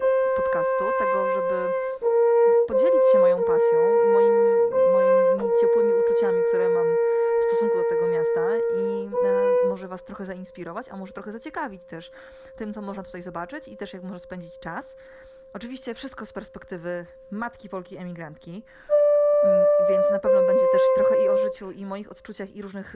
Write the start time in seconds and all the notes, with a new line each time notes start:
0.00 C5
2.01 A#4
2.71 C5
3.37 A#4
4.71 C5
5.39 A#4
9.12 B4
9.77 C5
18.89 D5
20.24 C5